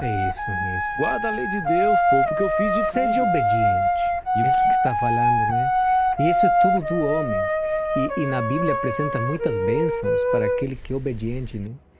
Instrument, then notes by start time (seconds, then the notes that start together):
flute
0.00 F#5
0.36 G#5
1.64 F5
2.26 D#5
2.93 F5
4.23 F#5
4.86 G#5
5.50 F#5
6.15 F5
6.81 D#5
8.09 C#5
9.38 A#4
10.02 B4